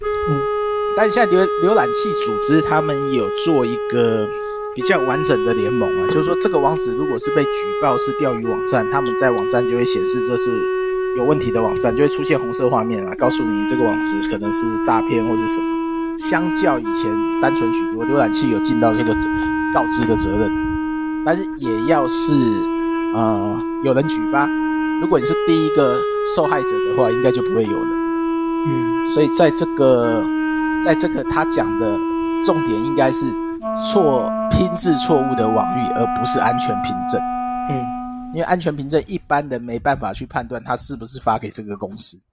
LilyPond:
\new Staff \with { instrumentName = "clarinet" } { \time 4/4 \tempo 4 = 50 gis'1 | fis'2 gis'4 fis'4~ | fis'2. dis'4 | e'4. dis'8 e'4 dis'4~ |
dis'2 e'2 | dis'4 gis'4 fis'4 e'4~ | e'4 dis'4 e'2 | a4 b2. | }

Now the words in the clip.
嗯，但是现在浏浏览器组织他们有做一个比较完整的联盟啊，就是说这个网址如果是被举报是钓鱼网站，他们在网站就会显示这是。有问题的网站就会出现红色画面啊，告诉你这个网址可能是诈骗或是什么。相较以前单纯许多，浏览器有尽到这个告知的责任，但是也要是呃有人举发。如果你是第一个受害者的话，应该就不会有人了。嗯，所以在这个在这个他讲的重点应该是错拼字错误的网域，而不是安全凭证。嗯。因为安全凭证一般人没办法去判断他是不是发给这个公司，